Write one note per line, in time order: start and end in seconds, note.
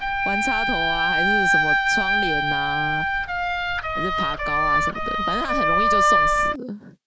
0.00 3.27 G5
3.27 3.82 F5
3.82 4.37 D#5
4.38 4.92 D5
4.94 5.47 D#5
5.47 6.56 D5